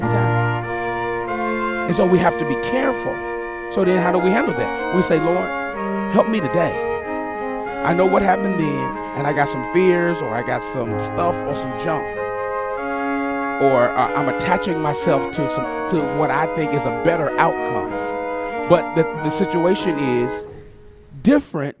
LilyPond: <<
  \new Staff \with { instrumentName = "trumpet" } { \time 4/4 \tempo 4 = 94 ais'4 d''4 f''4 d''4~ | d''2 dis''8 f''8 fis''4 | f''4 dis''2. | f''4 dis''8 cis''8 c''2~ |
c''4 gis'4 dis''2 | f''2. fis''4~ | fis''4 f''2 dis''4 | f''2 fis''4 b'4 | }
  \new Staff \with { instrumentName = "flute" } { \time 4/4 f'4 ais'4 c''4 ais'4~ | ais'2 gis'4 ais'8 c''8 | cis''2 c''8 ais'8 gis'4~ | gis'4 ais'4 gis'2~ |
gis'4 dis'4 gis'4 c''4 | cis''2 b'4 ais'4 | dis''8 cis''8 b'4 ais'8 gis'8 fis'4 | b'4 ais'2 gis'4 | }
  \new Staff \with { instrumentName = "saxophone" } { \time 4/4 d'4 f'2.~ | f'2 dis'4 cis'8 dis'8 | f'8 cis'8 ais'4 gis'4 dis'8 c'8 | cis'8 c'8 ais8 dis'2~ dis'8~ |
dis'4 c'2 gis'4~ | gis'2. fis'8 f'8 | dis'2 d'4 dis'4~ | dis'4 d'4 dis'2 | }
  \new Staff \with { instrumentName = "double bass" } { \time 4/4 ais,4 ais4 a4 ais4~ | ais2 b4 ais4 | gis4 g4 gis8 ais8 c'8 gis8 | cis'4 g4 gis2~ |
gis4 gis,4 gis2 | cis'2 d'4 dis'8 cis'8 | b8 ais8 gis4 ais4 b8 ais8 | gis4 ais4 dis4 gis4 | }
>>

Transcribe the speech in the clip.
the time. And so we have to be careful. So then, how do we handle that? We say, Lord, help me today. I know what happened then, and I got some fears, or I got some stuff, or some junk, or uh, I'm attaching myself to some to what I think is a better outcome. But the the situation is different